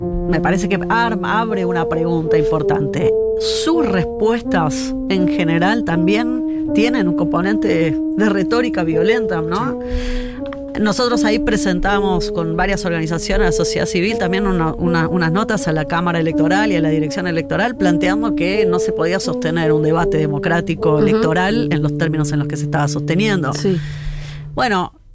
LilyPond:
\new Staff \with { instrumentName = "tuba" } { \time 4/4 \tempo 4 = 81 f2 ais4 a8 g8 | a4 ais4 c'4 d'4 | dis'4 d'4 dis'2 | a4 b4 cis'4 d'4 |
gis2 a4 ais4 | b4 cis'4 d'4 cis'4 | d'4 a4 b8 a8 g4 | a4 d2. | }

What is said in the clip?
me parece que abre una pregunta importante. Sus respuestas en general también tienen un componente de retórica violenta, ¿no? Nosotros ahí presentamos con varias organizaciones de la sociedad civil también una- una- unas notas a la Cámara Electoral y a la Dirección Electoral planteando que no se podía sostener un debate democrático electoral en los términos en los que se estaba sosteniendo. Sí. Bueno,